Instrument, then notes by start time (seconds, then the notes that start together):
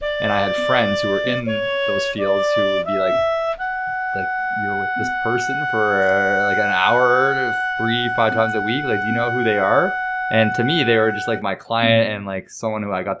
clarinet
0.01 D5
1.45 C#5
2.17 D5
2.84 E5
3.57 F#5